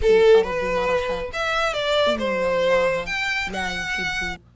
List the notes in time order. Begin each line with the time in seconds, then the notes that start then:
0.02 A4
0.43 B4
1.33 E5
1.73 D5
2.18 C5
3.06 G5
3.53 F#5